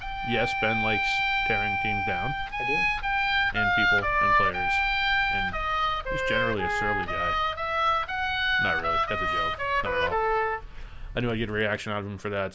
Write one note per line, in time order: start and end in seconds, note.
0.00 2.51 G5
2.51 3.02 G#5
3.02 3.52 G5
3.54 4.02 F5
4.02 4.52 D5
4.53 5.52 G5
5.52 6.03 D#5
6.05 6.55 C5
6.58 7.06 G#4
7.06 7.56 D#5
7.56 8.06 E5
8.07 8.83 F#5
8.83 9.06 E5
9.06 9.57 D#5
9.58 9.83 C#5
9.84 10.09 B4
10.10 10.60 A4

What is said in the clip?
Yes, Ben likes tearing teams down I do. and people and players, and just generally a surly guy. Not really. That's a joke. Not at all. I knew I'd get a reaction out of him for that.